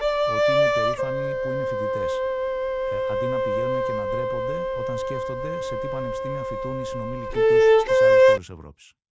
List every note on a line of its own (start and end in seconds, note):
0.00 0.98 D5
0.98 7.33 C5
7.35 7.85 A4
7.87 8.38 C5